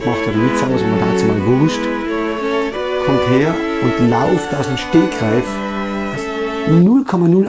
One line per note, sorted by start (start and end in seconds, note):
0.00 0.33 A3
0.00 0.34 A3
0.00 0.69 E4
0.00 0.33 C#5
0.33 0.67 G#3
0.33 0.67 B3
0.33 0.68 B4
0.67 1.36 F#3
0.67 1.35 C#4
0.67 1.71 F#4
0.67 1.37 A4
1.36 2.06 G#3
1.36 2.04 B3
1.36 2.07 B4
1.71 2.40 E4
2.06 2.74 A3
2.06 2.38 A3
2.06 2.71 C#5
2.38 2.71 C#4
2.38 2.72 A4
2.71 3.42 B3
2.71 3.39 F#4
2.71 3.40 B4
2.71 3.39 D5
3.39 4.09 C#4
3.39 4.08 E4
3.39 4.77 A4
3.39 4.09 E5
4.09 4.43 D4
4.09 6.13 D4
4.09 5.46 F#5
4.46 4.78 C#4
4.78 5.09 B3
4.78 6.14 B4
5.09 5.43 A3
5.45 6.13 G3
5.45 6.82 E5
6.13 6.82 A3
6.13 6.81 C#4
6.13 6.82 A4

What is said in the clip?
gemacht oder nicht sauber, ist mir dazu mal wurscht, kommt her und läuft aus dem Stegreif 0,0